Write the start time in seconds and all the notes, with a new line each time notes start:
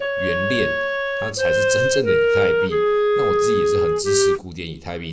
0.00 C#5
1.36 C5
2.03 A#4
2.69 G#4
4.03 G4